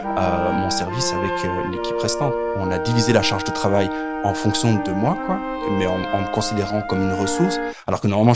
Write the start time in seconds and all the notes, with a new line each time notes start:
0.00 G3 E4 A#4 G5
0.85 F3 F4 C5 A5
1.72 A#3 A#4 D5
2.58 D#3 D#4 G5
3.44 D#4
4.71 D4
5.12 C4 C5
5.59 A#3
6.00 G#3 F5
6.87 A#3 D4 A#4
7.32 G#4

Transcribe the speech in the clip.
euh, mon service avec euh, l'équipe restante. On a divisé la charge de travail en fonction de moi, quoi, mais en, me considérant comme une ressource, alors que normalement,